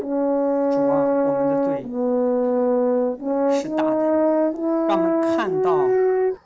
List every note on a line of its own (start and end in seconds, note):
0.00 1.82 C#4
1.83 3.19 B3
3.19 3.62 C#4
3.62 4.52 D#4
4.52 5.43 E4
5.43 6.33 F#4